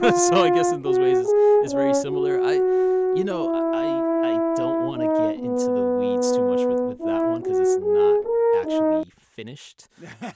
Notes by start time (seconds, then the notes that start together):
0.00 F4
0.84 F#4
1.24 G#4
1.65 C#4
2.06 F#4
3.29 E4
4.94 D#4
5.35 B3
6.99 E4
7.41 F#4
7.81 G#4
8.24 A#4
8.63 D#4